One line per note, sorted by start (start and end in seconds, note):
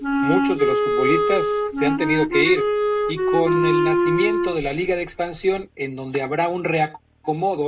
0.00 0.55 C#4
0.55 1.71 G#4
1.72 1.97 C#4
1.97 2.26 D#4
2.30 2.43 F4
2.43 2.55 F#4
2.55 3.13 G#4
3.14 3.43 F#4
3.43 4.58 F4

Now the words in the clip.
Muchos de los futbolistas se han tenido que ir y con el nacimiento de la Liga de Expansión, en donde habrá un reacomodo